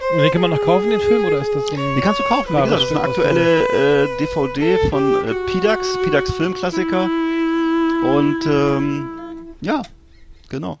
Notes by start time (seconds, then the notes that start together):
0.00 C5
0.35 G#4
1.76 C#5
2.45 B4
4.59 A4
4.92 G4
5.29 F#4
6.70 E4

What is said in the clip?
Den kann man noch kaufen, den Film, oder ist das so ein. Den kannst du kaufen, wie gesagt, das ist eine aktuelle äh, DVD von äh, Pidax, Pidax Filmklassiker. Und ähm, ja, Genau.